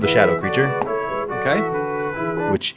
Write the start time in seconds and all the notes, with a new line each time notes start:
0.00 E3 B3 G#4 E5
0.40 F#3 F#4 A4 D5
0.64 G#3 B4
0.84 A3 E4 C#5
1.07 G#3 B4
1.28 F#3 F#4 A4 D5
1.50 E3 E5
1.71 D3 B4
2.14 E3 E4 G#4
2.38 D4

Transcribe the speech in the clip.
the shadow creature, Okay. Which